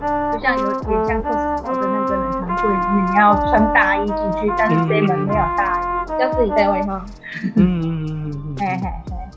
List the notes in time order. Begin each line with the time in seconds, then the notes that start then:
0.00 D4
0.43 C4
0.86 A3
1.23 D4
1.65 C4
2.48 F4
3.27 D4
4.07 D#4
4.47 F4
4.87 G4
5.28 F4
6.07 D#4
6.48 D4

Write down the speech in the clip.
就像有点像 Costco 的那个冷藏柜里面，你要穿大衣进去，但是 Seven 没有大衣，嗯、要自己带外套。嗯嗯嗯嗯，嘿嘿